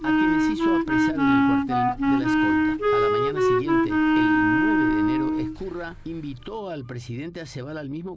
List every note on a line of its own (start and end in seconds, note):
0.00 0.56 D#4
0.56 0.83 E4
0.85 1.13 D#4
1.13 1.66 C#4
1.66 1.93 B3
1.98 2.20 C#4
2.20 2.76 D#4
2.79 3.33 G#4
3.33 3.60 F#4
3.64 3.87 E4
3.87 5.54 D#4